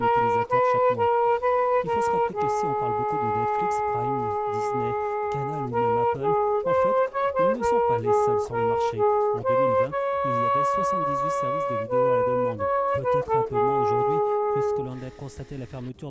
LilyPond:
\new Staff \with { instrumentName = "saxophone" } { \time 4/4 \tempo 4 = 129 ais'4 b'4 ais'4 b'4 | ais'4 gis'2.~ | gis'1~ | gis'16 ais'4 gis'4 c''4 cis''8 c''16~ |
c''16 ais'4 gis'4 ais'4 gis'8.~ | gis'16 c''4 cis''2~ cis''8.~ | cis''4. b'4. cis''4 | b'8 a'8 gis'2. | }